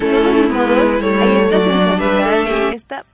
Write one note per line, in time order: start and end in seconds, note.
0.00 0.50 A3
0.00 0.48 C#4
0.00 1.48 E4
0.00 0.49 A4
0.48 0.99 G#3
0.48 0.98 B3
0.48 1.01 B4
0.99 1.49 G3
0.99 1.73 A3
0.99 1.50 C#5
1.50 2.00 F#3
1.50 1.99 F#4
1.50 1.99 D5
1.73 2.48 D4
1.99 2.26 G3
1.99 2.23 B4
1.99 2.73 E5
2.23 2.73 A3
2.23 2.48 A4
2.48 2.73 C#4
2.48 2.73 G4